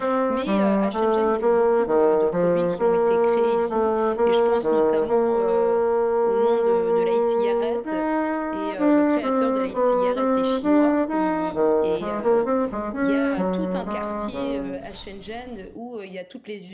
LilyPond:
\new Staff \with { instrumentName = "bassoon" } { \time 4/4 \tempo 4 = 130 c'4 g4 a4 ais4 | dis4 f4 ais2 | a4 ais4 dis4 ais4~ | ais1~ |
ais4 dis'2 d'4 | c'4 b4 c'4 d'4 | dis'4 dis4 gis8 ais8 c'8 gis8 | cis'4 fis4 gis4 cis4 | }